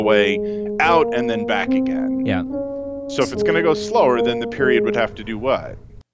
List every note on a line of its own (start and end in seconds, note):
0.00 0.83 G#3
0.84 1.66 A#3
1.66 2.50 C4
2.50 3.33 C#4
3.33 4.14 G#3
4.14 4.56 A#3
4.60 5.02 G#3